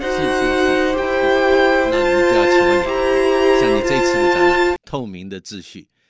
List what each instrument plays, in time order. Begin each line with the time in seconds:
0.00 cello D#4, viola F#4, violin C5 F#5
0.92 cello E4, viola G4, violin G5
1.91 viola F4, cello F4, violin A5
2.84 cello E4, viola G4, violin A#5
3.82 cello F4, viola F4, violin A5